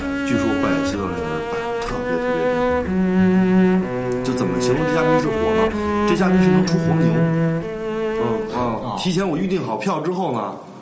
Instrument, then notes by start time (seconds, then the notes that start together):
cello
0.00 C#4
0.93 A#3
1.89 B3
2.87 F#3
3.81 B2
4.77 B3
5.23 A3
5.71 G#3
6.17 F#3
6.67 E3
7.61 A3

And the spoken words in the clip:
据说扮演希特勒那个人扮演特别特别真。就怎么形容这家密室火呢？这家密室能出黄牛，嗯啊，提前我预定好票之后呢，